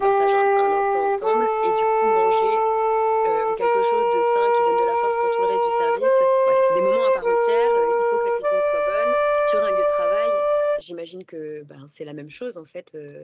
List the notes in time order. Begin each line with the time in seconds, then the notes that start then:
0.00 G4
1.22 A4
3.58 A#4
5.99 C5
7.21 A#4
8.41 D5